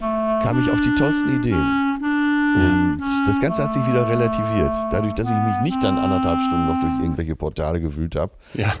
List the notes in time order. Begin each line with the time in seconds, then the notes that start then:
0.00 A3
0.50 D4
1.48 C#4
2.00 D4
2.98 C#4
3.46 A3
5.22 B3
5.67 C4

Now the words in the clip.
kam ich auf die tollsten Ideen. Und das Ganze hat sich wieder relativiert. Dadurch, dass ich mich nicht dann anderthalb Stunden noch durch irgendwelche Portale gewühlt habe, Ja,